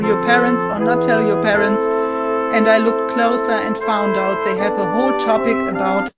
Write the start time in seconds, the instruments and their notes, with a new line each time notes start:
0.00 tuba F3, trombone C4, trumpet A4, horn A4
0.75 tuba E3, trombone B3, horn E4, trumpet G#4
1.53 tuba A3, trombone C4, trumpet A4
3.80 trombone E4, horn A4, trumpet C5
4.56 tuba B3, trombone D4, trumpet D5
4.96 horn G4
5.33 trombone C4, tuba C4, trumpet E5
5.72 trombone D4, trumpet F5